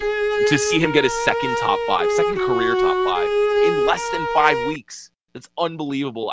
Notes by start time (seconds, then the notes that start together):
0.00 G#4
0.81 A#4
1.98 G#4
2.35 F#4
3.14 G#4
3.95 A#4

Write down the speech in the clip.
to see him get his second top five, second career top five in less than five weeks, that's unbelievable.